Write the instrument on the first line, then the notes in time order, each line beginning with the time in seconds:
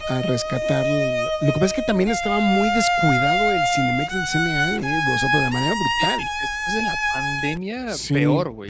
violin
0.00 D#5
2.06 F5
4.09 F#5
4.82 G#5
5.51 A#5
6.18 G#5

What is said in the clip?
a rescatar. Lo que pasa es que también estaba muy descuidado el Cinemex del CNA, eh, o sea, pero de manera Y brutal. después de la pandemia, Sí, peor, güey.